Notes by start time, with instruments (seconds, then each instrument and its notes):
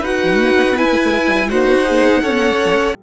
0.00 cello D#4, viola F#4, violin B4 F#5
0.76 cello E4, viola E4, violin G#5
1.48 cello D#4, viola F#4, violin C5 F#5
1.84 viola G#4
2.21 cello C#4, viola A4, violin C#5